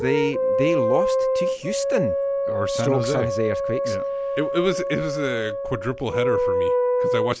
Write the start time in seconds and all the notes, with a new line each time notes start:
0.00 A#4
0.32 C5
1.61 C#5
6.08 B4